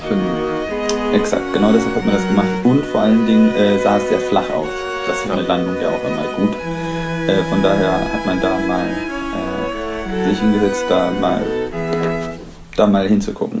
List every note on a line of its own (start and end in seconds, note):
0.00 0.67 D#3
0.00 0.66 A#3
0.00 0.69 F#4
0.00 1.30 D#5
0.68 1.33 G#3
0.68 1.30 B3
0.68 1.33 G#4
1.30 1.98 A#3
1.30 1.96 C#4
1.30 1.99 F#4
1.30 2.62 F#5
1.98 2.64 F#3
1.98 6.61 F#4
1.98 2.63 A#4
2.63 4.63 B3
2.63 4.61 B4
2.63 4.62 D#5
4.62 5.29 A#3
4.62 5.28 C#5
4.62 5.28 F#5
5.29 6.61 B3
5.29 9.09 B4
5.29 6.58 D#5
6.58 8.05 E3
6.58 11.04 E4
6.58 9.71 G#5
8.05 8.71 E4
8.75 9.07 D#4
9.07 9.38 C#4
9.07 10.08 C#5
9.38 9.71 B3
9.73 10.05 A3
9.73 11.71 F#5
10.05 10.37 F#3
10.05 10.37 A4
10.37 11.03 B3
10.37 11.36 B4
11.04 11.70 B2
11.04 11.70 D#4
11.39 11.71 A4
11.71 12.38 E3
11.71 12.37 B3
11.71 12.37 G#4
11.71 12.37 E5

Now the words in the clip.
finden. Exakt, genau deshalb hat man das gemacht. Und vor allen Dingen äh, sah es sehr flach aus. Das ist für Ja. eine Landung ja auch immer gut. Äh, von daher hat man da mal äh, sich hingesetzt, da mal, da mal hinzugucken.